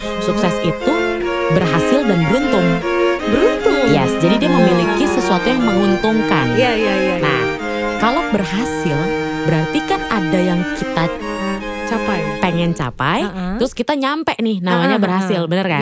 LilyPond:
<<
  \new Staff \with { instrumentName = "violin" } { \time 4/4 \tempo 4 = 150 dis''2 f''4 cis''4 | dis''4 f''2 cis''4 | dis''4 f''4 dis''4 gis''4~ | gis''4 g''4 f''8 g''4.~ |
g''4 gis''4 g''4 f''4~ | f''4 g''2.~ | g''1 | ais''4 gis''2. | }
  \new Staff \with { instrumentName = "violin" } { \time 4/4 c''2. ais'4 | gis'4. ais'8 c''4 ais'4 | gis'2~ gis'8 ais'8 c''4 | ais'8 gis'8 ais'8 c''8 d''4 ais'4~ |
ais'4 c''4 g'4 c''4 | ais'1~ | ais'2. c''4 | cis''4 c''2. | }
  \new Staff \with { instrumentName = "viola" } { \time 4/4 gis'2 f'2 | dis'4 cis'4 c'4 f'4 | dis'4 cis'4 c'4 f'4~ | f'4. dis'8 f'4 dis'4~ |
dis'1 | d'4 dis'2.~ | dis'1~ | dis'1 | }
  \new Staff \with { instrumentName = "cello" } { \time 4/4 gis2 a4 ais4 | c'4 cis'4 a4 ais4 | c'4 cis'4 gis8 g8 f4 | g8 gis8 ais4 ais,4 dis4 |
dis'8 d'8 c'4 ais4 gis4 | ais4 dis2.~ | dis4 dis'4. d'8 c'8 ais8 | gis8 g8 gis2. | }
>>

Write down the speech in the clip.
sukses itu berhasil dan beruntung. Beruntung. Yes, jadi dia memiliki sesuatu yang Oh. menguntungkan. Iya, iya, iya. Nah, iya. Kalau berhasil berarti kan ada yang kita capai. pengen capai, Heeh. terus kita nyampe nih namanya Ah, ah, berhasil, bener kan?